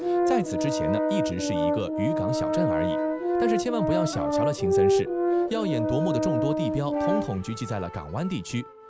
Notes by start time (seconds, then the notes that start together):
0.00 F4
0.43 D#4
1.37 D4
1.82 D#4
3.20 F4
3.64 D#4
4.11 D4
4.58 G4
5.05 F4
5.52 D#4
6.85 D4